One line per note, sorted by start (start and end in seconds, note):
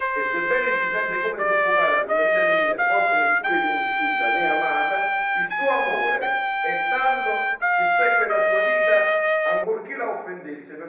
0.00 1.37 C5
1.38 2.07 D5
2.08 2.76 D#5
2.77 3.43 F5
3.43 5.49 G5
5.49 6.18 G#5
6.21 7.59 G5
7.60 8.29 F5
8.29 9.64 D#5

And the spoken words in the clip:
E sebbene si sente come soffocare la sua vita divina e forse neppure conosciuta né amata, il suo amore è tanto che segue la sua vita ancorché la offendesse per,